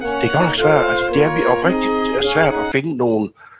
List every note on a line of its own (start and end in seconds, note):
0.00 0.56 A#3
0.00 0.28 C#4
0.00 0.58 C#5
0.00 0.55 F#5
0.30 0.57 D#4
0.56 1.09 A3
0.56 1.66 F4
0.56 1.14 C5
0.56 1.11 F5
1.09 1.62 A#3
1.09 1.67 A#4
1.09 1.66 C#5
1.62 2.17 C4
1.62 2.21 D#4
1.62 2.72 G#4
1.62 2.21 D#5
2.20 2.72 C#4
2.20 2.47 C#4
2.20 2.49 F5
2.47 2.72 D#4
2.47 2.72 F#5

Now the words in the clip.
det er godt nok svært, altså det er vi oprigtigt svært at finde nogle,